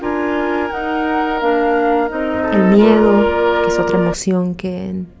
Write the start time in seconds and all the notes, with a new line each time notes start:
0.00 D4 F4 A#4 G#5
0.70 D#4 F#5
1.40 A#3 D4 F5
2.09 C4 D#4 D#5
2.42 A4
2.77 A#3 F4 A#4 D5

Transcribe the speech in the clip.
El miedo, que es otra emoción que